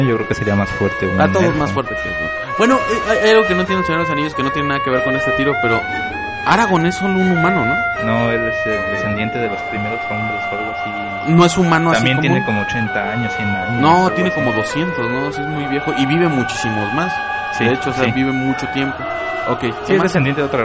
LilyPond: \new Staff \with { instrumentName = "trumpet" } { \time 4/4 \tempo 4 = 98 cis''2. dis''4 | cis''4 dis''4 c''4 cis''4 | dis''4 f''8 fis''8 gis''4 fis''4 | f''4 dis''2 f''4~ |
f''2. fis''4 | gis''4 fis''2 dis''4 | b'4 fis''2 gis''4~ | gis''4 fis''2 e''4 | }